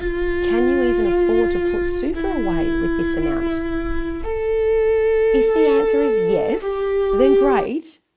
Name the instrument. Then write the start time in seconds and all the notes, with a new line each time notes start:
viola
0.00 F4
2.14 E4
4.23 A4
6.61 G4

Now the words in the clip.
Can you even afford to put super away with this amount? If the answer is yes, then great.